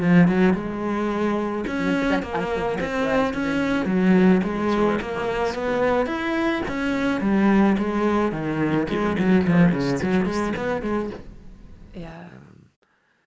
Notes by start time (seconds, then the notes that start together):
0.00 F3
0.27 F#3
0.53 G#3
1.66 C#4
2.22 A#3
2.80 C4
3.33 C#4
3.85 F#3
4.43 G#3
5.01 A#3
5.54 B3
6.06 E4
6.68 C#4
7.20 G3
7.78 G#3
8.31 D#3
8.88 G#3
9.18 F#3
9.47 F3
9.72 C#3
10.02 F#3
10.25 G#3
10.56 B3
10.82 G#3